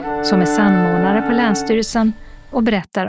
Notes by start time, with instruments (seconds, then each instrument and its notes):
0.00 bassoon D3, clarinet D4, oboe A4, flute F#5
0.89 clarinet C#4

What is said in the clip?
som är samordnare på Länsstyrelsen och berättar